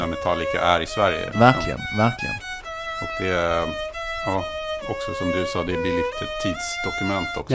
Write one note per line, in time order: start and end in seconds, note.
0.00 0.87 C#5
0.87 1.31 D#5
1.32 1.76 E5
1.76 2.18 F#5
2.18 2.40 G#5
2.40 2.62 F#5
2.64 3.47 E5
3.47 3.90 D#5
3.93 4.37 E5
4.38 4.80 D#5
4.80 5.68 C#5
5.69 6.12 B4
6.12 6.54 D#5
6.54 7.41 F5